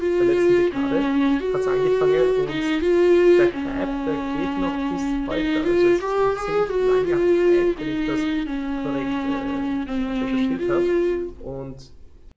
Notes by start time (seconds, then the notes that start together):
0.00 F4
0.72 C#4
1.40 F#4
2.48 D#4
2.80 F4
3.52 C#4
5.30 D#4
5.64 F4
6.00 G4
6.36 G#4
6.69 F#4
7.04 F4
7.78 D#4
8.46 C#4
9.86 C4
10.59 F4